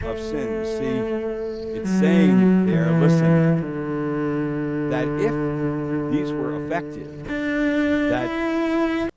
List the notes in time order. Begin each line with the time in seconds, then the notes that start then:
0.01 A3
1.83 F#3
2.71 E3
3.61 D3
7.28 D4
8.18 E4